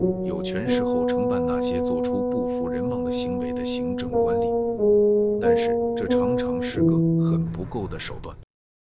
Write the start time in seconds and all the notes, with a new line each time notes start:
0.00 F#3
0.65 B3
4.12 A#3
4.77 G#3
5.42 A#3
6.07 B3
6.77 E3